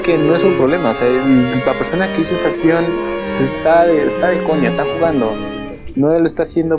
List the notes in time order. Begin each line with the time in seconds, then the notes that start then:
0.00 C#3 F4 G#4 C#5
0.67 C#4 G#4 C#5 F5
0.95 C4
1.29 A#3 A#4
1.61 G#3
1.91 G3 D#5
2.24 A3 F4 C5
2.54 A#3 A#4 C#5
2.88 G#3
3.19 G3 D#4
3.49 D#3
3.83 G#3 G#4 C5
4.16 F#3
4.47 F3 C#4 C#5
4.78 C#3
5.10 G#2 D#5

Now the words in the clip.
que no es un problema o sea el- la persona que hizo esta acción pues, está de, está de coña está jugando. No lo está haciendo